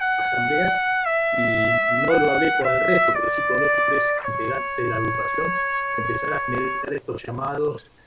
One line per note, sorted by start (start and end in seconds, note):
0.00 1.05 F#5
1.05 2.10 E5
2.10 2.62 F#5
2.63 3.14 E5
3.14 4.20 D5
4.23 6.86 C#5